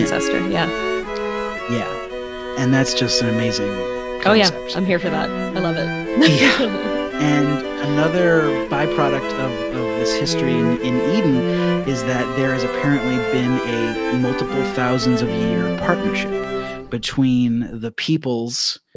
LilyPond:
<<
  \new Staff \with { instrumentName = "violin" } { \time 4/4 \tempo 4 = 114 cis''4 fis''4 e''2 | dis''1~ | dis''4. e''4 g''4 c''8~ | c''8 d''4 e''4 d''4. |
c''8 d''4 e''8 d''8 c''4 b'8~ | b'8 c''4 d''4 e''4.~ | e''8 f''4 g''2 f''8 | e''4 d''2 e''4 | }
  \new Staff \with { instrumentName = "violin" } { \time 4/4 gis'4 cis''4 b'4 cis''4 | b'1~ | b'2.~ b'8 a'8~ | a'8 g'2. a'8~ |
a'8 b'2 a'4 gis'8~ | gis'8 a'4. b'8 c''4.~ | c''4. b'4 a'8 g'4~ | g'8 a'4. g'2 | }
  \new Staff \with { instrumentName = "viola" } { \time 4/4 e'4. fis'8 gis'4 fis'4~ | fis'1~ | fis'4. b4 e'4.~ | e'8 d'4 c'4 d'4 e'8~ |
e'8 f'4 e'2~ e'8~ | e'4. f'4 g'4.~ | g'8 a'4 g'8 f'8 e'8 d'8 b8 | c'2 b4 g4 | }
  \new Staff \with { instrumentName = "cello" } { \time 4/4 cis'4 a4 gis4 ais4 | b1~ | b4. g8 fis8 e4 a8~ | a8 b4 c'4 b4 a8~ |
a8 gis2 a4 e8~ | e8 a4 f4 c'4 b8~ | b8 a4 e'8 d'8 c'8 b8 g8 | c'8 a8 f4 g4 c4 | }
>>